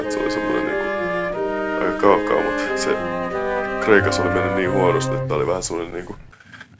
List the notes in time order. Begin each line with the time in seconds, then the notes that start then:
0.00 G#3 D#4 G#4 C5
0.66 G3 F4 D5
0.99 F3
1.32 G3 D#4 A#4 D#5
2.01 G#3 G#4 C5
2.34 D4
2.65 G3 C4 D#5
2.98 F3
3.29 G3 B3 G4
3.65 C4
3.97 G2 F4 D5
4.32 B3
4.61 C3 C4 D#4 C5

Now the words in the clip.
Että se oli semmoinen niin kuin aika kaukaa, mutta se Kreikassa oli mennyt niin huonosti, että oli vähän semmoinen niin kuin